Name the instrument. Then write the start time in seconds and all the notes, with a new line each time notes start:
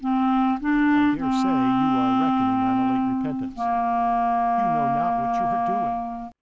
clarinet
0.00 C4
0.60 D4
1.17 C4
3.55 A#3